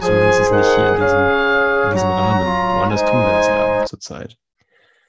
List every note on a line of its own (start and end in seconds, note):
0.00 0.48 F3
0.00 1.94 G#4
0.00 0.99 C5
0.00 0.49 G#5
0.48 0.97 D#3
0.48 0.99 F#5
0.98 1.92 C#3
0.98 2.92 C#5
0.98 1.95 F5
1.92 2.88 F#3
1.92 2.43 F#4
1.92 2.89 A#5
2.43 2.92 F4
2.88 3.85 G#3
2.88 3.87 D#4
2.88 3.87 C5
2.88 3.86 G#5